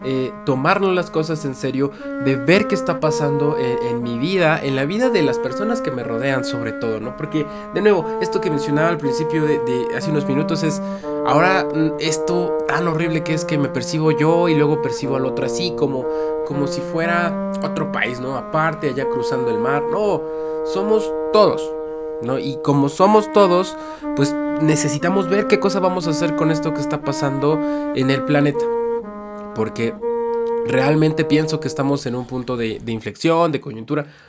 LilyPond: \new Staff \with { instrumentName = "bassoon" } { \time 4/4 \tempo 4 = 60 gis2 cis'8 c'8 ais4 | gis4 ais8 c'8 cis'4 gis4 | a4 ais4 g4 d4 | dis4 f4 ais4 ais,4 |
dis8 f8 g4 gis4 ais4 | dis2. dis'4 | d'4 c'4 d'4 dis'8 d'8 | c'8 ais8 gis4 ais4 dis4 | }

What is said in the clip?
tomarnos las cosas en serio, de ver qué está pasando en, mi vida, en la vida de las personas que me rodean sobre todo, ¿no? Porque, de nuevo, esto que mencionaba al principio de, de hace unos minutos es Ahora, mm, esto tan horrible que es que me percibo yo y luego percibo al otro así, como, como si fuera otro país, ¿no? Aparte, allá cruzando el mar. No, somos todos, ¿no? Y como somos todos, pues necesitamos ver qué cosa vamos a hacer con esto que está pasando en el planeta. Porque realmente pienso que estamos en un punto de, de inflexión, de coyuntura,